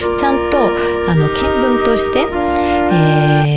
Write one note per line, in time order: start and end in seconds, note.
0.00 1.14 A#3
0.00 1.14 F4
0.00 3.45 A#4
0.00 1.15 D5
1.14 2.30 D#4
1.14 2.29 G4
1.14 2.31 D#5
2.29 3.45 D4
2.29 3.45 F4
2.29 2.89 F5
2.89 3.45 G5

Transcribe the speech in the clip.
ちゃんとあの見聞として、えー、